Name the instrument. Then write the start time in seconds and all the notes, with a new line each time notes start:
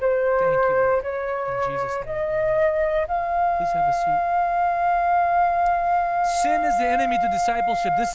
flute
0.00 C5
1.02 C#5
2.05 D#5
3.07 F5